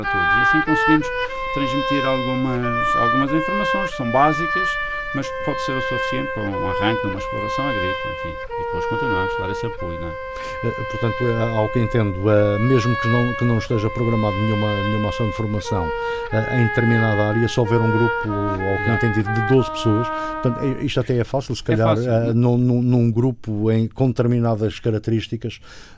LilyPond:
\new Staff \with { instrumentName = "oboe" } { \time 4/4 \tempo 4 = 92 g'4 a'8 b'8 c''2 | d''4 c''4 d''2 | c''2 b'4 c''4~ | c''4 ais'2 c''4~ |
c''2. cis''4~ | cis''4 c''2. | ais'4 gis'2 ais'4 | dis'8 gis'4 g'8 dis'2 | }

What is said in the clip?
a todos. E assim conseguimos transmitir algumas, algumas informações que são básicas, mas que pode ser o suficiente para um arranque de uma exploração agrícola, enfim. E depois continuamos a dar esse apoio. Não é? Uh, portanto, uh, ao que entendo, uh, mesmo que não, que não esteja programado nenhuma, nenhuma ação de formação em determinada área, se houver um grupo, ao que entendi, de 12 pessoas, portanto, isto até é fácil, se é calhar, fácil, num, num, grupo em, com determinadas características,